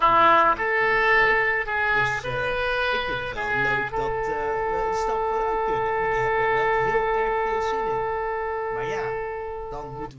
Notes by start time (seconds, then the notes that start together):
0.00 E4
0.57 A4
1.65 G#4
2.23 B4
3.35 G#4
3.91 A4